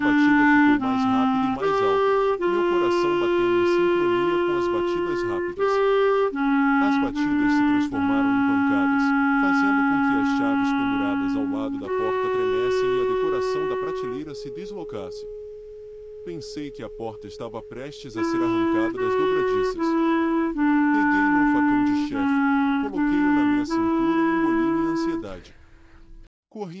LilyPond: \new Staff \with { instrumentName = "clarinet" } { \time 4/4 \tempo 4 = 76 d'4 c'4 g'4 f'4~ | f'2. g'4 | cis'4 d'4 cis'2~ | cis'2. fis'4~ |
fis'2 gis'2~ | gis'2. e'4 | fis'4 e'4 d'2 | cis'4 d'4 e'2 | }